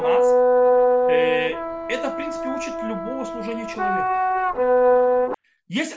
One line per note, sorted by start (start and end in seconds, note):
0.00 1.50 B3
1.50 3.77 E4
3.77 4.53 F#4
4.54 5.30 B3